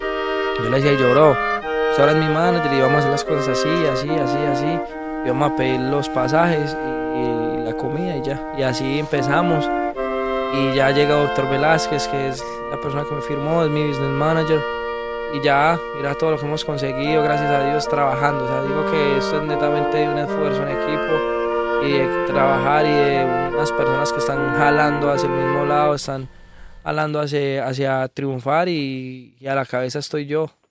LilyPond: <<
  \new Staff \with { instrumentName = "flute" } { \time 4/4 \tempo 4 = 74 dis''4. f''8 g''4 f''4 | dis''4 f''4 g''2~ | g''2.~ g''16 f''8.~ | f''16 e''4 f''2 d''8.~ |
d''1~ | d''8 dis''8 f''4 d''4. dis''8 | f''4 dis''4 d''4 c''4 | f''4 d''4 ais'4 c''4 | }
  \new Staff \with { instrumentName = "oboe" } { \time 4/4 ais'4 c''8 d''8 dis''4 d''4 | c''4 ais'2.~ | ais'1~ | ais'16 c''2. ais'8.~ |
ais'1~ | ais'4 c''4 ais'2~ | ais'4. c''4 ais'8 a'8 ais'8 | c''8 a'8 ais'4 f'4 a'4 | }
  \new Staff \with { instrumentName = "clarinet" } { \time 4/4 g'4 gis'4 ais'4. gis'8 | g'4 f'4 dis'2~ | dis'2.~ dis'16 f'8.~ | f'16 g'4 f'2~ f'8.~ |
f'1~ | f'2. g'4 | f'4 g'8 f'2~ f'8~ | f'2 d'4 f'4 | }
  \new Staff \with { instrumentName = "bassoon" } { \time 4/4 dis'4 gis4 dis4 ais4 | c'4 d'4 dis'2 | dis2~ dis16 dis'4 d'8.~ | d'16 c'4 a2 ais8.~ |
ais1~ | ais4 a4 ais4 g4 | d4 g8 a8 ais4 f8 g8 | a8 f8 ais4 ais,4 f4 | }
>>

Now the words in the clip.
Yo le decía, yo, bro, usted ahora es mi manager y vamos a hacer las cosas así, así, así, así. Y vamos a pedir los pasajes y, y la comida y ya. Y así empezamos. Y ya llega Doctor Velázquez, que es la persona que me firmó, es mi business manager. Y ya, mira todo lo que hemos conseguido, gracias a Dios, trabajando. O sea, digo que esto es netamente de un esfuerzo en equipo y de trabajar y de unas personas que están jalando hacia el mismo lado, están jalando hacia, hacia triunfar y, y a la cabeza estoy yo,